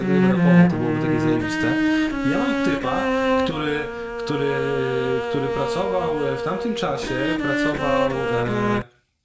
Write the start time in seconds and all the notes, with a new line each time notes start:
0.00 F#3
0.35 F3
0.70 D#3
1.40 D#4
2.10 C#4
2.84 C4
3.50 A#3
7.06 D#4
7.39 D4
7.77 C4
8.10 A#3
8.47 G#3